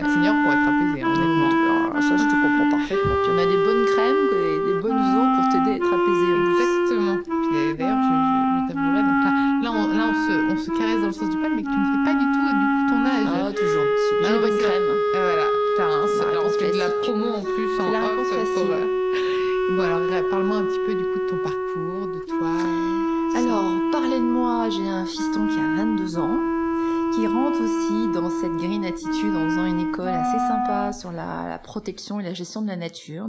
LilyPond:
\new Staff \with { instrumentName = "clarinet" } { \time 4/4 \tempo 4 = 62 d'4 e'4 d'4 g'4~ | g'4 c'4 f'4. e'8 | c'4 cis'4 dis'4 e'8 dis'8 | cis'2 gis'2~ |
gis'2 fis'2~ | fis'2. e'4~ | e'2 dis'4 e'4~ | e'2 dis'4 b4 | }